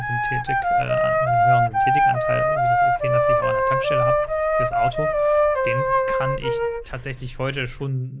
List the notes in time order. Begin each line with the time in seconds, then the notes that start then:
0.00 G#5
0.46 G5
0.62 F5
0.86 D#5
1.26 F5
1.73 G5
2.14 D#5
2.56 F5
2.99 D5
3.41 C5
3.83 D5
4.27 D#5
4.70 F5
4.93 D#5
5.13 D5
5.54 C5
6.42 A#4